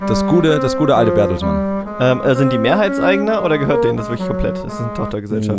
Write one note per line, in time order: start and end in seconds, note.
0.00 0.45 G3
0.45 0.92 C4
0.93 1.40 F3
1.40 1.84 G3
1.84 2.30 G#3
2.33 2.79 C4
2.82 3.25 C#4
3.25 3.70 G#3
3.70 3.93 A#3
3.96 4.18 G#3
4.18 4.64 F#3
4.67 5.13 G#3